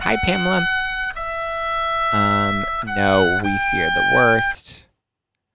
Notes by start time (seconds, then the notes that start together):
0.00 F#5
1.15 E5
2.86 F#5
3.43 G5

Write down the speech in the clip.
Hi, Pamela. Um, no, we fear the worst.